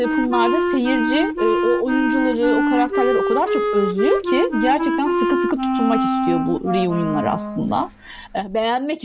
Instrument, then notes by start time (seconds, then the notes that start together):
clarinet
0.00 D#4
0.28 F4
0.81 D#4
1.34 F4
1.83 D#4
2.38 D4
2.89 G4
3.43 G#4
3.95 G4
4.23 F4
4.48 D#4
4.75 E4
5.02 F4
5.54 C4
6.63 A#3
6.85 G#3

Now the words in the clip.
yapımlarda seyirci e, o oyuncuları, o karakterleri o kadar çok özlüyor ki gerçekten sıkı sıkı tutunmak istiyor bu reunionları aslında. E, beğenmek